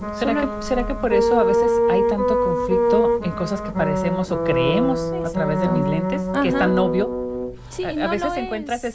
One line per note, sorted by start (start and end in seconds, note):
0.00 1.07 G#3
1.09 2.15 A#3
2.15 2.68 B3
2.68 3.19 A#3
3.19 3.72 G#3
3.74 4.27 F#3
4.27 5.33 E3
5.33 6.40 F#3
6.44 7.51 B2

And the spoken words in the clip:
¿Será Solo- que, ¿Será que por eso a veces hay tanto conflicto en cosas que parecemos o creemos a través de mis lentes, Ajá. que es tan obvio? Sí, a, a no veces lo encuentras es.